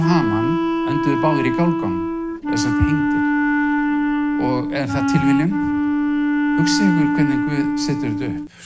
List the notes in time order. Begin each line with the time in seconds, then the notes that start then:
0.00 E4
2.42 D4
4.85 C#4
5.47 D4